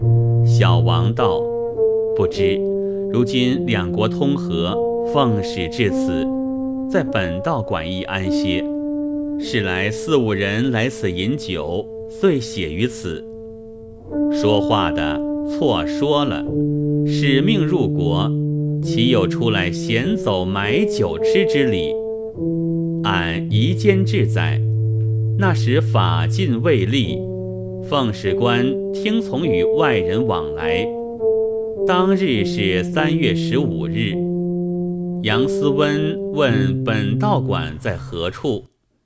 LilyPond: \new Staff \with { instrumentName = "tuba" } { \time 4/4 \tempo 4 = 51 ais,4 ais8 a8 g4 f4 | ais4 c'4 cis'4 d'4 | a1 | d'2 d2 |
e4 fis8 gis8 a4 e4 | a,2. fis4 | g4 a4 ais8 a8 g8 f8 | e4 f4 g4 c4 | }